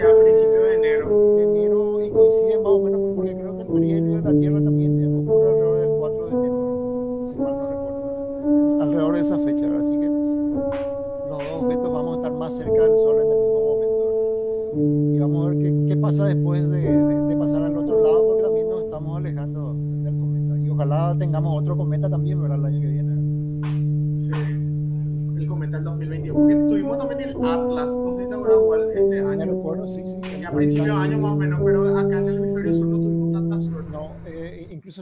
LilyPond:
\new Staff \with { instrumentName = "tuba" } { \time 4/4 \tempo 4 = 57 a4 gis4 a8 g8 fis8 e8 | d4 a4 b4 cis'4 | d'2 cis'4 b4 | a2 d2 |
d'4 a4 d2~ | d1~ | d4 d'8 cis'8 b4 a8 g8 | fis4 d4 g4 e4 | }